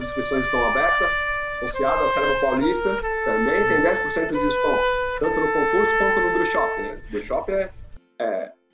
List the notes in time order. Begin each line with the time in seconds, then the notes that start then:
0.00 D5
1.73 C5
2.60 A#4
3.02 A4
4.33 B4
5.22 A4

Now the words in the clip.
inscrições estão abertas. Associada à Serva Paulista, também tem 10% de desconto, tanto no concurso quanto no Brew Shop. Né? O Brew Shop é, é